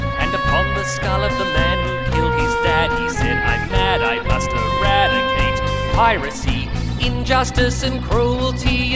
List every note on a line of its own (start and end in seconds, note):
0.00 1.05 C#5
1.07 2.12 C5
2.12 3.14 A#4
3.14 3.67 G#4
3.70 4.22 A#4
4.24 6.35 C5